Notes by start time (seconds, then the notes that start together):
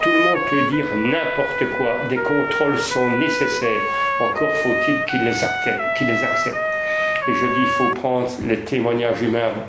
0.00 D#5
0.34 C#5
0.71 B4
2.15 A#4
2.89 B4
3.61 C#5
4.34 D#5
5.08 F#5
5.78 E5
6.52 D#5
7.21 C#5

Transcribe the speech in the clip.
Tout le monde peut dire n'importe quoi. Des contrôles sont nécessaires. Encore faut-il qu'ils les acceptent. Et je dis, il faut prendre les témoignages humains